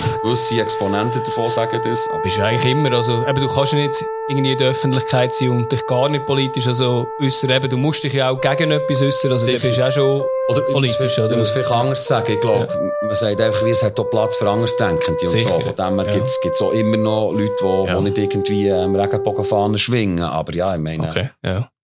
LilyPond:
\new Staff \with { instrumentName = "horn" } { \time 4/4 \tempo 4 = 97 a'1~ | a'1~ | a'1~ | a'4. c''2 d''8~ |
d''8 c''4 d''2 ais'8~ | ais'8 d''4 c''4 b'4.~ | b'4. c''2~ c''8 | b'4 g'2. | }